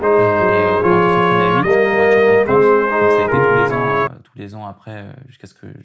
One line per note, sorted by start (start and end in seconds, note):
0.00 0.40 G#3
0.00 0.83 D#4
0.00 1.64 G#4
0.00 0.83 C5
0.40 0.81 F#3
0.83 1.63 F3
0.83 1.65 F4
0.83 1.62 C#5
1.62 2.45 G3
1.62 2.46 A#3
1.62 2.45 A#4
1.62 2.45 D#5
2.45 3.28 G#3
2.45 2.87 C4
2.45 4.07 G#4
2.45 3.27 C5
2.90 3.31 D#4
3.27 4.07 C#3
3.27 3.69 F4
3.27 3.68 A#4
3.69 4.07 E4
3.69 4.07 C#5